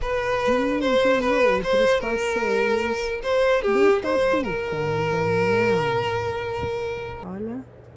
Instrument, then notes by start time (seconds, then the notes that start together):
violin
0.01 B4
0.81 C5
1.20 B4
1.63 C5
2.00 A#4
3.23 C5
3.62 G4
4.03 C5
4.43 A#4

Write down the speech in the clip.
De muitos outros passeios do Tatu com Damião. Olha,